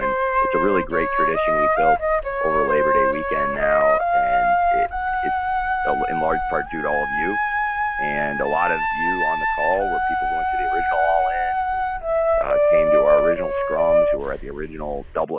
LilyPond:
\new Staff \with { instrumentName = "flute" } { \time 4/4 \tempo 4 = 135 c''2 cis''4 dis''4 | f''8 dis''8 cis''4 c''4 cis''4 | dis''4 f''2 fis''4~ | fis''2. gis''4~ |
gis''2. a''4~ | a''2 fis''2~ | fis''2. e''4 | d''2 cis''4 d''4 | }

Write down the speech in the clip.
And it's a really great tradition we built over Labor Day weekend now, and it, it's in large part due to all of you. And a lot of you on the call were people who went to the original All In, who uh, came to our original scrums, who were at the original Double